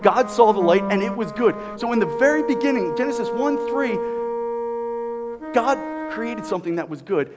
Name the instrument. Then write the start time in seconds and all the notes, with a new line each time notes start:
bassoon
0.00 G#3
0.57 G3
1.18 G#3
1.78 A#3
5.39 D#4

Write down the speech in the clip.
God saw the light, and it was good. So, in the very beginning, Genesis 1 3, God created something that was good.